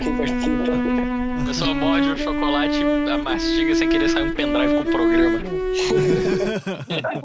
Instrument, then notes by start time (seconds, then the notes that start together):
viola
0.00 B3
1.62 C#4
2.17 D4
3.27 E4
4.36 D4
4.85 E4
5.46 F#4